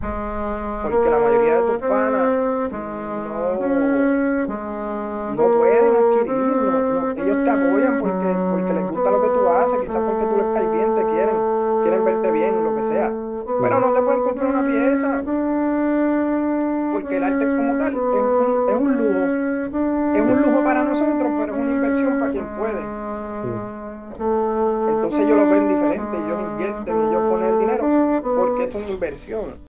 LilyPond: \new Staff \with { instrumentName = "bassoon" } { \time 4/4 \tempo 4 = 67 gis4 ais4 c'4 gis4 | cis'4 gis4 ais4 c'4 | cis'4 fis4 b4 a4~ | a2. b4 |
cis'4 d'2 cis'4 | b4 cis'4 d'2 | cis'4 gis2 a4 | d'4 gis4 a4 d'8 b8 | }